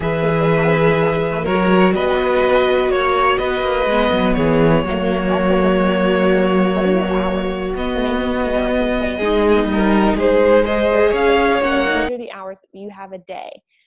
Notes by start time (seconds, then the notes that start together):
0.00 E3 G#4 B4 E5
1.44 F#3 F#4 A#4 C#5
1.94 B3 B4 D#5
2.89 A#3 C#5
3.38 B3 B4 D#5
3.61 A#3
3.85 G#3 B3
4.11 F#3
4.34 E3 G#4 C#5
4.83 F#3 A#3 F#4
7.75 B3 D#5
9.16 G#3 D#4 G#4
9.65 G3
9.71 A#4
10.15 G#3 G#4 C5
10.64 G#4 C5 D#5
11.09 C#4 C#5 F5
11.61 A#3 C#4 F#5
11.87 D#4